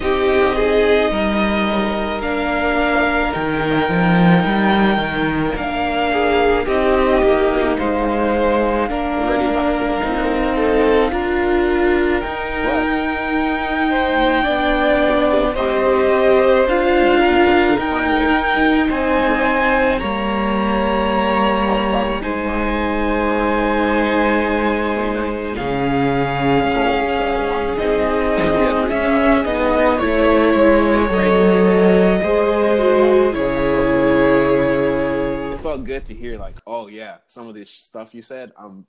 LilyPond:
<<
  \new Staff \with { instrumentName = "violin" } { \time 4/4 \tempo 4 = 54 dis''2 f''4 g''4~ | g''4 f''4 dis''4 f''4~ | f''2. g''4~ | g''2 dis''4 f''4 |
g''4 gis''4 ais''2 | gis''2. f''4~ | f''4 dis''4 e''8 dis''8 cis''4 | dis''2 cis''2 | }
  \new Staff \with { instrumentName = "violin" } { \time 4/4 g'8 gis'8 ais'2.~ | ais'4. gis'8 g'4 c''4 | ais'4. a'8 ais'2~ | ais'8 c''8 d''4 c''4. ais'8~ |
ais'4 c''4 cis''2 | c''2. gis'4~ | gis'2. cis''4~ | cis''4 c''4 gis'2 | }
  \new Staff \with { instrumentName = "viola" } { \time 4/4 dis'2 d'4 dis'4~ | dis'4 d'4 dis'2 | d'4 dis'4 f'4 dis'4~ | dis'4 d'4 g'4 f'4 |
dis'2 ais2 | dis'2. cis'4~ | cis'4 dis'4 cis'8 dis'8 e'4 | a'4 gis'8 fis'8 e'2 | }
  \new Staff \with { instrumentName = "cello" } { \time 4/4 c'4 g4 ais4 dis8 f8 | g8 dis8 ais4 c'8 ais8 gis4 | ais4 c'4 d'4 dis'4~ | dis'4 b4 c'4 d'4 |
dis'4 c'4 g2 | gis2. cis4 | cis'4 c'4 cis'8 b8 a8 gis8 | fis4 gis4 cis2 | }
>>